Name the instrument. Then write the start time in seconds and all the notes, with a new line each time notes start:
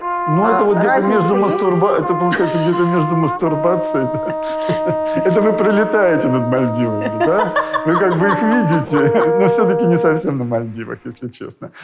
trombone
0.00 F4
0.69 D#4
1.02 F4
1.33 G4
2.01 F4
2.38 D#4
2.72 F4
3.41 D#4
8.18 D4
8.88 A#3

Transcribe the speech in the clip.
Ну, А это вот где-то между мастурбацией, это получается где-то между мастурбацией, да? Это вы пролетаете над Мальдивами, да? Вы как бы их видите, но все-таки не совсем на Мальдивах, если честно.